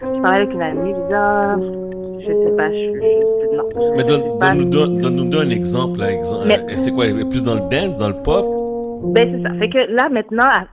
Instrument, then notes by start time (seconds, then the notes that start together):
tuba
0.01 C4
0.75 C#4
1.50 F#3
2.24 G#3
3.00 A3
3.75 A#3
4.50 F3
5.99 A#3
6.74 C4
7.51 C#4
8.26 A#3
9.02 F3